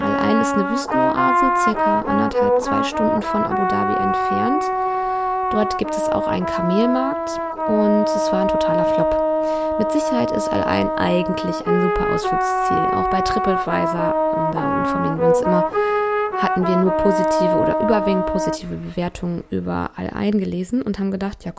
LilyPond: \new Staff \with { instrumentName = "trombone" } { \time 4/4 \tempo 4 = 103 cis'4. dis'8 f'4 dis'8 cis'8 | b8 cis'8 dis'8 e'8 fis'2~ | fis'2 dis'4 e'4~ | e'4 dis'2.~ |
dis'1 | gis'4 fis'2~ fis'8 e'8 | dis'4 cis'4 b8 dis'8 gis'4 | fis'8 e'8 dis'2. | }